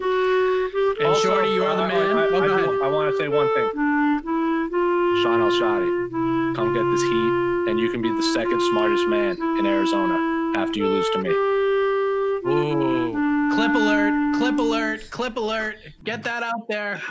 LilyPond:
\new Staff \with { instrumentName = "clarinet" } { \time 4/4 \tempo 4 = 128 fis'4. g'8 a'2 | g'2. a'4 | d'4 e'4 f'2~ | f'4 e'4 f'2~ |
f'4 e'4 f'2 | e'2. a'4 | g'2~ g'8 f'8 e'4 | d'1 | }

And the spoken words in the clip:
And also, Shorty, you are the man. I, oh, I, oh, I, I want to say one thing. Shaun Al-Shatti, come get this heat, and you can be the second smartest man in Arizona after you lose to me. Ooh. Clip alert, clip alert, clip alert. Get that out there.